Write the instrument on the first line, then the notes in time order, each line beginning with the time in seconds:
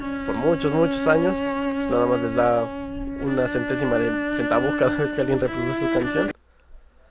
cello
0.00 C#4
3.27 D4
5.47 E4
6.02 D4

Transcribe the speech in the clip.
por muchos, muchos años. Porque pues nada más les da una centésima de centavo cada vez que alguien reproduce su canción.